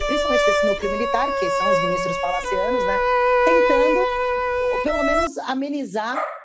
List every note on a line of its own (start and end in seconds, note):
0.00 0.78 D5
0.81 2.44 C#5
2.44 4.87 B4
4.87 5.27 E5